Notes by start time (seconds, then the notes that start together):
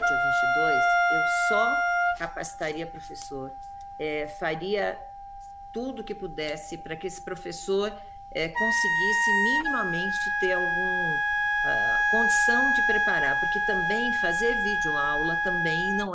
0.00 F5
2.14 G5
8.55 A#5
9.63 G#5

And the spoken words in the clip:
dia 22, eu só capacitaria professor, é, faria tudo que pudesse para que esse professor é, conseguisse minimamente ter algum uh, condição de preparar, porque também fazer videoaula também não